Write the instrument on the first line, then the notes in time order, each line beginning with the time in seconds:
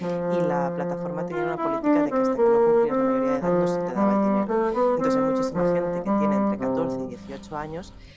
bassoon
0.00 F3
1.30 F4
1.56 E4
1.82 D4
2.10 C4
2.36 A#3
2.87 C4
3.40 F3
3.94 G3
4.47 A3
4.73 B3
4.98 C4
5.54 F3
6.05 G3
6.56 C3